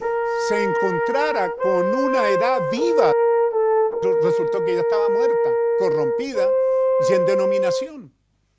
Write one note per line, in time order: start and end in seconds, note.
0.00 1.58 A#4
1.58 2.76 C5
2.77 3.51 A#4
3.51 3.91 A4
3.93 6.29 A#4
6.33 7.91 C5